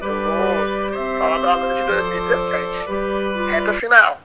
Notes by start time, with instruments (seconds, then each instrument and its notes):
0.00 bassoon G3, clarinet G4, oboe B4, flute D5
0.91 bassoon C4, oboe C5, flute E5
1.43 flute F5
1.89 bassoon F3, clarinet A4, flute D5
2.85 bassoon G3, clarinet G4, oboe B4
3.34 clarinet F4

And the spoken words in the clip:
Eu vou falar do Alan de 2017. Reta final.